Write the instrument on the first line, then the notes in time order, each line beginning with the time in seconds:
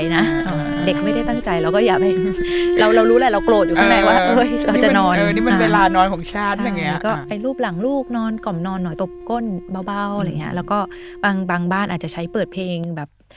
viola
0.00 E4
0.49 D4
1.45 F#4
2.35 F4
3.30 E4
4.22 D4
5.16 E4
6.09 F4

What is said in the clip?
นะอ่าอ่าเด็กไม่ได้ตั้งใจเราก็อย่าไปเราเรารู้แหละเราโกรธอยู่ข้างในว่าเอ้ยเราจะนอนเออนี่มันเวลานอนของชาติอย่างเงี้ยใช่ก็อะไปรูปหลังลูกนอนกล่อมนอนหน่อยตบก้นเบาๆอะไรเงี้ยแล้วก็บางบางบ้านอาจจะใช้เปิดเพลงแบบ